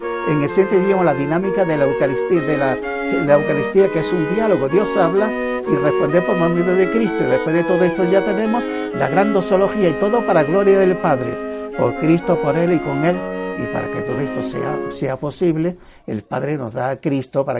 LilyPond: <<
  \new Staff \with { instrumentName = "trumpet" } { \time 4/4 \tempo 4 = 128 cis''4 c''2 cis''4~ | cis''4 dis''4 f''4 dis''4 | b'2 cis''4 dis''4 | cis''4 dis''4 e''4 fis''4 |
gis''4 fis''4 gis''8 fis''8 e''4 | dis''1~ | dis''4 f''4 fis''4 f''4 | dis''2. cis''4 | }
  \new Staff \with { instrumentName = "horn" } { \time 4/4 ais'4 a'2 ais'4~ | ais'4 gis'2 ais'4 | gis'2 fis'2~ | fis'2 gis'4 a'4 |
b'4 cis''4 gis'2~ | gis'1~ | gis'2 ais'4 f'4 | ais'4 gis'4. fis'8 f'4 | }
  \new Staff \with { instrumentName = "viola" } { \time 4/4 f'1 | fis'4 dis'4 cis'4 ais4 | dis'2 cis'4 b4 | fis4 b4. e'4 dis'8 |
e'2 dis'4 cis'4 | c'1~ | c'4 cis'2.~ | cis'2 c'4 gis4 | }
  \new Staff \with { instrumentName = "bassoon" } { \time 4/4 ais4 f2 ais4~ | ais4 c'4 cis'4 g4 | gis2 ais4 b4 | ais4 b4 gis8 cis'8 a8 b8 |
e4 ais4 c'4 cis'4 | gis1~ | gis4 cis'8 c'8 ais4 gis4 | fis4 gis4 gis,4 cis4 | }
>>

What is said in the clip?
en esencia diríamos la dinámica de la Eucaristía, de la, Eucaristía que es un diálogo, Dios habla y responde por medio de Cristo y después de todo esto ya tenemos la gran dosología y todo para gloria del Padre, por Cristo, por Él y con Él y para que todo esto sea, sea posible, el Padre nos da a Cristo para